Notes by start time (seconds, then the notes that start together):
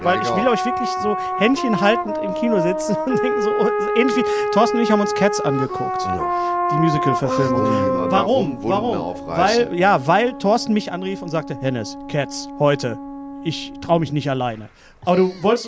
0.00 F#4
1.55 F4
2.05 D#4
3.08 G#4
5.68 F#4
6.18 F4
7.26 C4
8.26 C#4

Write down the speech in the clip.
Ja, weil ich ich will auch. euch wirklich so Händchen haltend im Kino sitzen und denken so, oh, so ähnlich wie Thorsten und ich haben uns Cats angeguckt. Die Musical-Verfilmung. warum Warum? Warum? Weil, ja, weil Thorsten mich anrief und sagte, Hennes, Cats, heute. Ich traue mich nicht alleine. Aber du wolltest